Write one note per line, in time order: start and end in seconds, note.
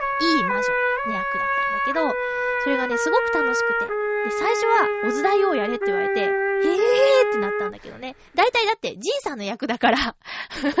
0.00 0.48 C#5
0.48 0.97 B4
0.97 1.94 C#5
1.94 2.90 B4
2.90 3.87 A#4
3.88 5.81 G#4
5.81 6.77 G4
6.77 7.73 G#4